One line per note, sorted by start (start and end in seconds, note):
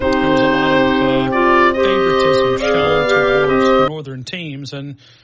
0.00 2.82 C4
0.00 1.31 D#4
0.00 1.75 G4
0.00 1.30 C5
1.31 1.75 F4
1.31 1.73 D5
1.73 2.61 G4
1.73 2.59 C5
1.73 2.60 D#5
2.59 3.04 G#4
2.59 3.46 D5
2.59 3.47 F5
2.83 3.47 B3
3.05 3.88 G4
3.47 3.88 C4
3.47 3.88 C5
3.47 3.88 D#5